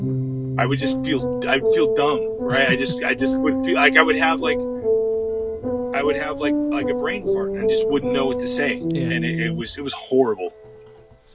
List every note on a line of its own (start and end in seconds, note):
0.00 0.80 C3
0.80 1.19 C4
1.19 1.59 B3
1.60 2.38 A3
2.38 3.18 B3
3.19 4.39 C4
4.41 4.81 B3
4.81 5.61 A3
5.63 6.03 B3
6.04 6.40 C#4
6.40 6.80 D4
6.81 7.21 B3
7.24 7.60 G3
7.60 8.00 A3
8.02 8.80 B3
8.80 9.60 E3